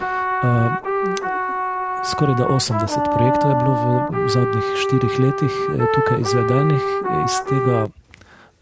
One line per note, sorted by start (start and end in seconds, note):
0.00 0.83 F#4
0.84 1.22 G4
1.22 2.67 F#4
2.71 2.88 E4
2.88 4.12 D4
4.12 5.77 G4
5.78 6.19 A4
6.24 7.04 G4
7.04 7.45 F#4
7.45 7.85 G4